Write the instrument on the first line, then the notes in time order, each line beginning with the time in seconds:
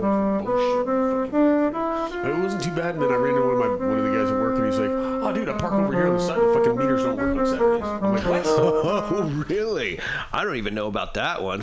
bassoon
0.00 G3
0.44 B3
0.84 C4
1.31 D4
1.72 E4
2.10 F4
2.97 B3
3.78 C4
5.48 G#3
5.69 G3
5.91 F3
6.34 A#3
6.74 C4
7.15 C#4
7.35 C4
7.58 A#3
7.79 G#3
8.00 G3
8.23 F3
8.42 D#3
8.86 G#3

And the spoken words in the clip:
There's some bullshit and fucking. Dude. It wasn't too bad, and then I ran into one of my one of the guys at work, and he's like, "Oh, dude, I park over here on the side. The fucking meters don't work on Saturdays." I'm like, "What?" Oh, really? I don't even know about that one.